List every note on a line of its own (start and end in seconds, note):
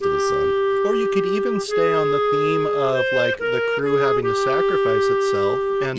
0.00 1.68 G4
1.68 2.93 G#4
2.93 3.35 C5
3.39 3.81 A#4
3.82 4.21 G#4
4.21 5.90 G4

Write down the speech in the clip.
to the sun? Or you could even stay on the theme of like the crew having to sacrifice itself, and